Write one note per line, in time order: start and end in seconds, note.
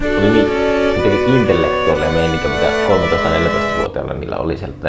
0.00 0.47 D4
0.00 1.94 F#4
0.00 0.97 A4
0.00 1.94 D5
0.47 0.96 C#4
0.96 2.41 B3
0.96 1.46 B4
1.47 1.94 C#5
1.94 3.86 B4
1.94 3.86 D5
1.94 2.89 F#5
2.43 2.91 A3
2.89 3.86 G#3
2.89 3.86 E5